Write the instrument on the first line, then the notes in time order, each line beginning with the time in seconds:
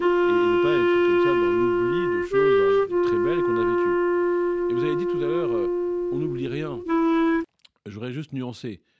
clarinet
0.00 F4
2.30 G4
2.87 F4
6.86 E4